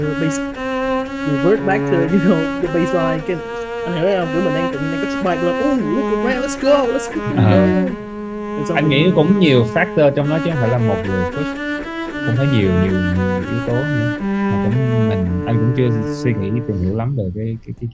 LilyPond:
\new Staff \with { instrumentName = "cello" } { \time 4/4 \tempo 4 = 114 cis'4 c'4 cis'4 cis4 | cis'4 c'4 ais2 | c'4 cis'4 c'4 gis4 | cis'8 c'8 ais8 gis8 fis4 gis4~ |
gis2.~ gis8 cis'8 | b8 a8 b8 cis'8 d'8 e'8 d'8 cis'8 | a8 d'8 b8 cis'8 d'4 g4 | a4 d2. | }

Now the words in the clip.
base revert back to you know the baseline cái anh hiểu không? Kiểu mình đang tự nhiên đang có spike lên. Oh local brand let's go let's fucking Ờ. go. Anh tự nghĩ cũng nhiều factor trong đó chứ không phải là một người push. Cũng phải nhiều nhiều nhiều yếu tố nữa. Mà cũng mình anh cũng chưa suy nghĩ tìm hiểu lắm về cái cái cái,